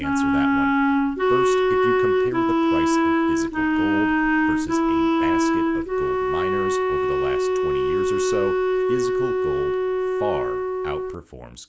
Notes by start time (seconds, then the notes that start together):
0.00 C#4
1.16 F#4
2.31 E4
3.51 D#4
4.66 E4
5.85 F#4